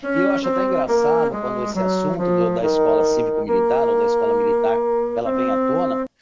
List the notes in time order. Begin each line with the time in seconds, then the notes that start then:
0.02 C#4
0.42 C4
0.87 A#3
1.32 G#3
1.74 F#3
2.17 F3
2.60 D#3
3.47 A#3
5.24 C4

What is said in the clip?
E eu acho até engraçado quando esse assunto do, da escola cívico-militar ou da escola militar ela vem à tona,